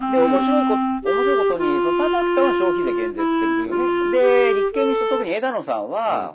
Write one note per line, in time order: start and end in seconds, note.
0.00 1.02 C4
1.02 1.55 G4
1.56 3.14 F4
3.14 3.67 E4
3.68 4.19 F4
4.19 4.72 G4
4.72 5.24 A4